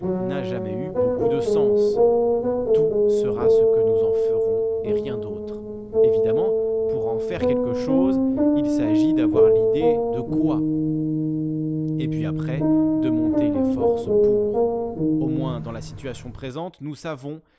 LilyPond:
\new Staff \with { instrumentName = "tuba" } { \time 4/4 \tempo 4 = 124 fis2 b8 ais8 gis4 | ais4 b8 a8 gis4 a4~ | a2 gis2~ | gis16 a2. b8.~ |
b16 c'4 d'4 dis'4 a8.~ | a16 ais4 dis2~ dis8.~ | dis2 dis'4. d'8 | c'8 ais8 gis4 ais4 dis4 | }